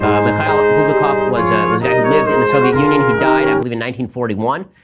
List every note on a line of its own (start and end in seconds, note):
0.00 0.45 G#2
0.00 0.45 G#3
0.00 0.44 D#4
0.00 1.35 C5
0.44 0.91 G#3
0.44 1.35 D#4
0.44 1.79 G#4
0.91 1.36 G3
1.35 1.82 F3
1.35 1.80 F4
1.35 1.81 C#5
1.79 2.25 G3
1.79 2.49 D#4
1.79 2.47 A#4
1.79 2.04 D#5
2.04 2.26 C#5
2.25 2.71 G#3
2.25 2.71 C5
2.51 2.61 F4
2.51 3.21 G#4
2.61 2.73 F#4
2.71 3.18 C#3
2.71 3.17 F4
2.71 3.62 A#4
3.17 3.63 D#3
3.17 3.40 D#4
3.17 3.63 G4
3.42 3.63 C#4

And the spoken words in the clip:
Uh, Mikhail Bulgakov was, uh, was a guy who lived in the Soviet Union. He died, I believe, in 1941.